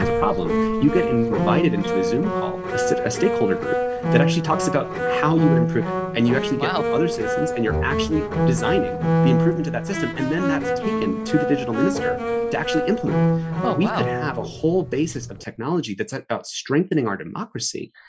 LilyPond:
\new Staff \with { instrumentName = "double bass" } { \time 4/4 \tempo 4 = 133 ais4 a4 ais4 f4 | ais4 fis4 b4 ais4 | b4 e4 fis4 b4 | e4 fis4 gis4 ais4 |
b4 dis,8 a8 gis8 e8 b4 | e2 e'8 dis'8 cis'8 b8 | a4 b4 cis'8 b8 ais4 | b4 e4 fis4 b,4 | }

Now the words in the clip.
has a problem you get invited into a zoom call a, a, stakeholder group that actually talks about how you would improve it and you actually get Wow. with other citizens and you're actually designing the improvement to that system and then that's taken to the digital minister to actually implement Oh, we wow. could have a whole basis of technology that's about strengthening our democracy